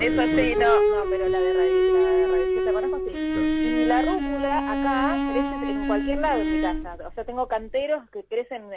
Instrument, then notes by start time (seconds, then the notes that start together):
viola
0.00 D#4
0.51 G#4
1.02 F#4
3.13 D#4
4.17 C#4
6.29 D#4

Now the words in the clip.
Eso, sí, no, no, pero la de, la radicheta con ajo sí. Y la rúcula acá crece en cualquier lado en mi casa. O sea, tengo canteros que crecen ah.